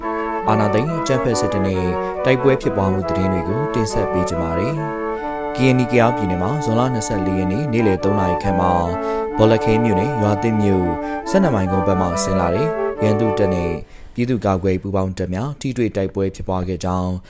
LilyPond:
<<
  \new Staff \with { instrumentName = "flute" } { \time 4/4 \tempo 4 = 139 cis''4 d''4 e''4 d''4 | cis''4 d''8 cis''8 b'4 e''4 | cis''4 d''4 e''4 cis''4 | fis''1~ |
fis''2 g''8 a''4 g''8~ | g''8 e''4 fis''2~ fis''8~ | fis''4. g''8 a''8 g''16 a''16 g''8 fis''8 | e''2 d''2 | }
  \new Staff \with { instrumentName = "flute" } { \time 4/4 a'2 b'8 cis''8 fis'8 gis'8 | ais'4 b'4 e'8 fis'8 gis'4 | a'2 b'4 a'4~ | a'1~ |
a'2 ais'8 d''4 b'8~ | b'8 a'2.~ a'8~ | a'2. d''4~ | d''4 cis''4 a'2 | }
  \new Staff \with { instrumentName = "saxophone" } { \time 4/4 e'4 fis'4 e'8 cis'8 d'8 e'8 | fis'2 b4 e'4~ | e'4 fis'4 e'2 | d'1~ |
d'2 e'8 fis'4 d'8~ | d'8 cis'4 d'2~ d'8~ | d'2 e'4 d'4 | b'4 a'8 g'8 fis'2 | }
  \new Staff \with { instrumentName = "bassoon" } { \time 4/4 a4 fis4 gis8 ais8 b4 | fis4 b8 a8 gis8 fis8 e4 | a4 gis8 fis8 gis4 a4 | d1~ |
d8 d'2 d4 g8~ | g8 a4 d2~ d8~ | d4 d'4 cis'4 b8 a8 | g4 a4 d2 | }
>>